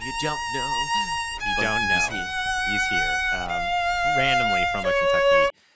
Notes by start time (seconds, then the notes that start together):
0.00 A#5
1.40 G#5
2.10 F#5
3.49 F5
4.84 C#5